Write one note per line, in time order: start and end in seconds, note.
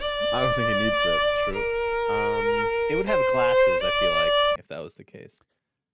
0.00 1.52 D5
1.52 3.04 A#4
3.07 3.80 C5
3.80 4.56 D5